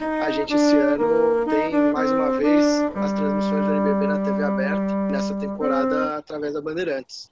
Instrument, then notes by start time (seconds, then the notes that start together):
bassoon
0.00 D#4
0.49 D4
0.98 A#3
1.45 D#4
1.71 D4
1.94 C4
2.42 D4
2.94 G3
5.59 C4